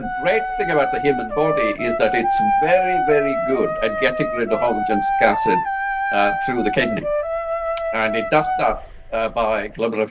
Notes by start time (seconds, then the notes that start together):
0.00 F#5
1.30 D5
1.77 E5
1.99 F#5
2.22 G5
2.65 F#5
3.09 E5
3.53 D#5
4.46 E5
4.67 F#5
4.89 G5
5.32 A5
5.64 G5
6.54 F#5
6.78 E5
7.01 D5
7.22 E5
8.33 F#5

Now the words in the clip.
great thing about the human body is that it's very, very good at getting rid of homogentisic acid uh, through the kidney. And it does that uh, by glomerular